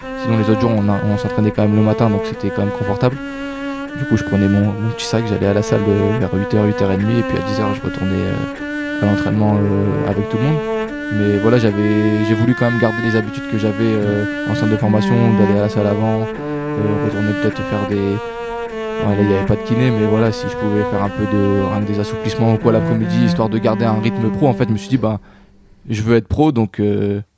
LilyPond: \new Staff \with { instrumentName = "cello" } { \time 4/4 \tempo 4 = 77 c'4 b4 a4 b4 | cis'4 d'4 ais4 a4 | b4 c'4 cis'4 d'4 | d4 a4 d'4 e'4 |
f'4 cis'4 d'4 g4 | a4 d4 d'8 c'8 ais4 | a8 g8 a4 b4 c'4 | a4 e8 f8 g2 | }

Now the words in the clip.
Sinon, les autres jours, on, on s'entraînait quand même le matin, donc c'était quand même confortable. Du coup, je prenais mon, mon petit sac, j'allais à la salle euh, vers 8h, 8h30, et puis à 10h, je retournais à l'entraînement avec tout le monde. Mais voilà, j'avais, j'ai voulu quand même garder les habitudes que j'avais euh, mm. en centre de formation, d'aller à la salle avant, euh, retourner peut-être faire des. Voilà, il n'y avait pas de kiné, mais voilà, si je pouvais faire un peu de rien que des assouplissements ou quoi l'après-midi, histoire de garder un rythme pro, en fait, je me suis dit, bah, je veux être pro, donc euh,